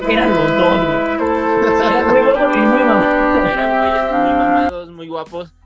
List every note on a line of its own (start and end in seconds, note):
0.00 1.18 G#3
0.00 2.35 E4
0.00 1.18 B4
0.00 1.18 E5
1.18 2.33 A3
1.18 2.34 A4
1.18 2.36 C5
2.33 3.51 B3
2.33 3.52 D4
2.33 4.69 G4
2.33 3.54 D5
3.52 4.11 C4
3.52 4.69 C4
3.52 4.12 E5
4.11 4.69 D4
4.11 4.69 F5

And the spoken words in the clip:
Eran los dos, güey. Eran muy guapos y muy mamados. Eran güeyes muy mamados, muy guapos.